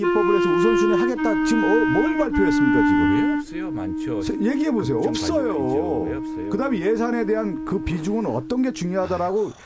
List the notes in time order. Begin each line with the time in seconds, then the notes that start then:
0.00 F4
1.14 D#4
2.30 D4
3.42 D#4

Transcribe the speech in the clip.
입법을 해서 우선순위 하겠다 지금 어, 뭘 발표했습니까 지금? 왜 없어요? 많죠. 얘기해 보세요. 없어요. 왜 없어요? 그다음에 예산에 대한 그 비중은 어떤 게 중요하다라고